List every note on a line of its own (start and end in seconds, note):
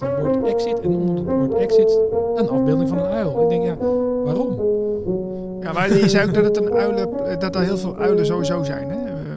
0.01 0.22 C#4
0.23 0.42 C4
0.42 0.83 A#3
0.83 1.25 F3
1.27 1.48 C4
1.50 1.68 A#3
1.68 2.10 A3
2.12 2.50 A#3
2.50 2.92 C4
2.92 3.34 C#4
3.34 3.76 A#3
3.80 4.57 B3
4.57 4.99 G#3
5.06 5.87 F#3
5.87 6.29 G3
6.31 6.70 G#3
6.70 7.12 A#3
7.12 7.54 C#4
7.55 7.97 F#3
7.97 8.38 G#3
8.38 9.22 C#4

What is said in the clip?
een bord exit. En onder het woord exit een afbeelding van een uil. Ik denk, ja, waarom? Ja, maar je zei ook dat het een uilen, dat er heel veel uilen sowieso zijn. Hè? Uh,